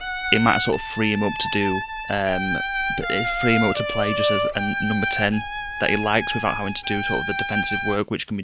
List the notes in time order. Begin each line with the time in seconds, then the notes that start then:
0.00 F#5
0.72 A5
2.25 G5
3.01 F5
3.74 D5
4.53 G5
5.31 G#5
6.83 G5